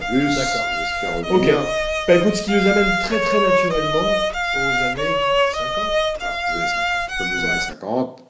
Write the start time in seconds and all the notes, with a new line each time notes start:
0.00 F5
1.23 D#5
2.47 F5
3.10 C#5
3.70 D#5
4.33 F5
4.97 C#5
5.53 D#5
6.20 F5
7.08 F#5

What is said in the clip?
plus. D'accord. J'espère revenir. Bah écoute, ce qui nous amène très très naturellement aux années 50. Voilà, les années 50, les fameuses Voilà. années 50,